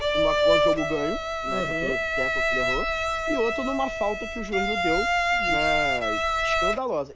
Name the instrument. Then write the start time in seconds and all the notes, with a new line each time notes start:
violin
0.00 D5
0.77 E5
4.51 F5
6.00 E5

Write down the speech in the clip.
Uma, um jogo ganho, né? Uhum. Aquele teco que ele errou. E outro numa falta que o juiz não deu, Isso. né? Escandalosa.